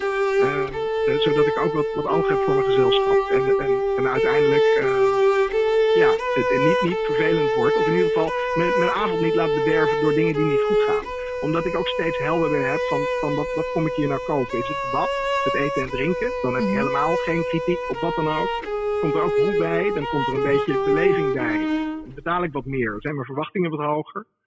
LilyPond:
\new Staff \with { instrumentName = "violin" } { \time 4/4 \tempo 4 = 87 g'4 a'2 g'4~ | g'2 a'4 g'4 | a'4 b'4 a'2 | b'4 a'2 gis'4 |
b'1~ | b'4 cis''2 b'4~ | b'2 ais'4 gis'4~ | gis'4 ais'8 gis'8 g'4 dis'4 | }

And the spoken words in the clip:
Ehm, eh, zodat ik ook wat, wat oog heb voor mijn gezelschap. En, en, en uiteindelijk ehm, ja, het niet, niet vervelend wordt. Of in ieder geval mijn, mijn avond niet laat bederven door dingen die niet goed gaan. Omdat ik ook steeds helderder heb van, van wat, wat kom ik hier nou kopen? Is het bad, het eten en drinken? Dan heb ik Mhm. helemaal geen kritiek op wat dan ook. Komt er ook hoe bij? Dan komt er een beetje beleving bij. Betaal ik wat meer. Zijn mijn verwachtingen wat hoger?